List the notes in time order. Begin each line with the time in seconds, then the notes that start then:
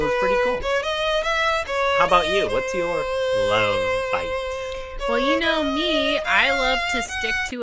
0.00 B4
0.62 C#5
0.82 D#5
1.23 E5
1.66 C#5
2.08 D#5
2.47 C5
4.99 C#5
5.42 D#5
6.24 F5
7.08 F#5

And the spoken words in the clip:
it was pretty cool. How about you? What's your love bite? Well, you know me, I love to stick to